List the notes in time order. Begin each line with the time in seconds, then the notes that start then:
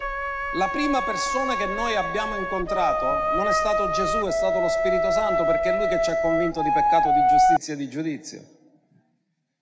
0.00 C#5
2.65 D#5
4.26 E5
6.51 G#5
7.04 F#5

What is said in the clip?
la prima persona che noi abbiamo incontrato non è stato Gesù, è stato lo Spirito Santo perché è lui che ci ha convinto di peccato, di giustizia e di giudizio.